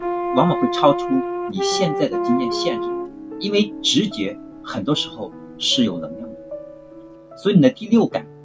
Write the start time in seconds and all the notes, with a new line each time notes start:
0.00 F4
1.55 G4
2.07 F4
3.07 D#4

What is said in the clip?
往往会超出你现在的经验限制，因为直觉很多时候是有能量的，所以你的第六感